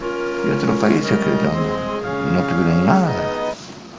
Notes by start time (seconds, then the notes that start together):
0.00 A#3 C#4 F4 A#4
0.77 G#3
1.00 G3 A#4 D#5
1.51 G#3 C4 G#4
2.02 C#3 C#4 F5
2.54 C#4
3.04 B3 D#4 D#5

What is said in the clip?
y otros países que no, tuvieron nada.